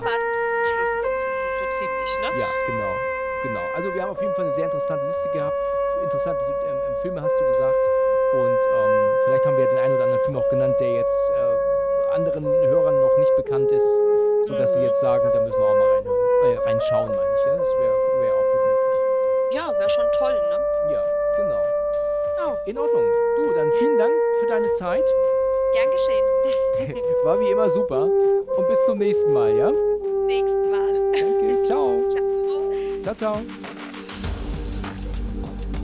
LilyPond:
\new Staff \with { instrumentName = "horn" } { \time 4/4 \tempo 4 = 58 ais'4 c''2. | cis''2. c''4~ | c''2 cis''2 | c''4 gis'4 cis''4 c''8 b'8 |
cis''16 dis''16 cis''8 c''2 d''4~ | d''2 ais'2 | c''2 b'4 g'8 c''8 | gis'4 g'2. | }